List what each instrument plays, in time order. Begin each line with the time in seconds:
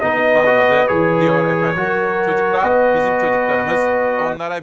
0.00 tuba B3, trombone D#4, horn B4, trumpet D#5
0.46 trombone F#4
0.87 tuba E3, trombone G#4, trumpet C#5
1.75 tuba F#3, trombone F#4, horn A#4
2.61 tuba B3, horn B4, trumpet D#5